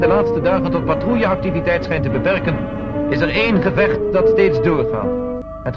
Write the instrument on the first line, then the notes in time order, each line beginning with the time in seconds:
tuba
0.00 A#3
0.42 C4
0.85 C#4
2.92 D4
3.32 C#4
3.52 B3
3.76 A3
3.94 G#3
4.18 A3
5.01 B3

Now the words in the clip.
de laatste dagen tot patrouilleactiviteit schijnt te beperken, is er één gevecht dat steeds doorgaat. Het